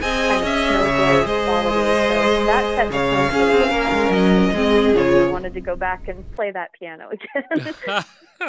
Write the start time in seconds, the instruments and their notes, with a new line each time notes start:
0.00 cello C4, viola G#4, violin D#5 G#5
0.43 cello C#4, violin E5
0.82 cello C#3, violin C#5
1.25 cello G#3, violin C5 D#5
2.89 cello C#3, violin C#5 F5
3.31 cello C#4, viola C#4, violin G#4
3.51 cello C4
3.69 cello A#3, violin A#4
3.92 cello G#3
4.09 cello F#3, violin D#5
4.52 cello G#3, viola C4, violin G#4
4.93 cello C#3, viola F4, violin C#5